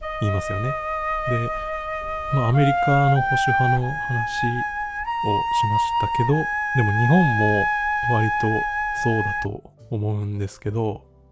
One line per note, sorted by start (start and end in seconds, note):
0.01 2.53 D#5
2.53 3.14 F5
3.14 3.78 G5
3.80 5.05 G#5
5.05 6.30 A#5
6.30 9.45 G#5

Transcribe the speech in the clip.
言いますよね。で、まあアメリカの保守派の話をしましたけど、でも日本も割とそうだと思うんですけど、